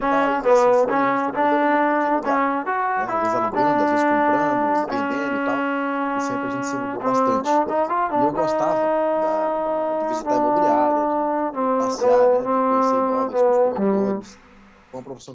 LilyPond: \new Staff \with { instrumentName = "trombone" } { \time 4/4 \tempo 4 = 135 cis'4 b4 cis'4 d'4~ | d'4 cis'4 fis'4 e'4 | d'2. cis'4~ | cis'2.~ cis'8. c'16~ |
c'8. d'8 dis'8 f'8 d'8 dis'4~ dis'16~ | dis'2. d'4~ | d'2 c'4 b4 | c'2 b4 g4 | }